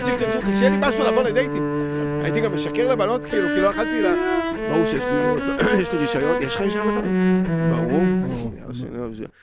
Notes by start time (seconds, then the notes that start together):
0.00 B3
0.19 A3
0.43 G3
0.85 A3
1.25 D3
3.29 D4
3.72 D#4
4.13 E4
4.55 A3
4.97 B3
5.38 C#4
5.61 B3
5.80 A#3
6.21 B3
6.43 A#3
6.63 G#3
7.03 F#3
7.47 E3
7.89 F#3